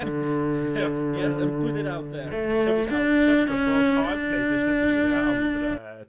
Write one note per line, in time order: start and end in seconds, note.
0.01 2.31 D3
2.31 2.88 A3
2.90 3.47 D4
3.47 4.04 C#4
4.04 5.77 D4